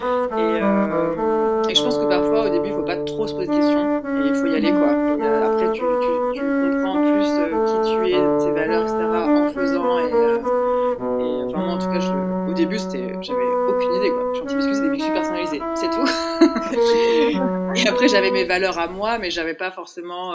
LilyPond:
\new Staff \with { instrumentName = "bassoon" } { \time 4/4 \tempo 4 = 104 b8 a8 g8 e8 a4 d4~ | d2 d'4 cis'4 | d'4 a4 b4 cis'4 | d'4 a4 d4 a4 |
d'8 cis'8 b8 ais8 b4 b,4 | fis2. b4~ | b4 cis'4 dis'4 e'4~ | e'4 ais4 fis4 b4 | }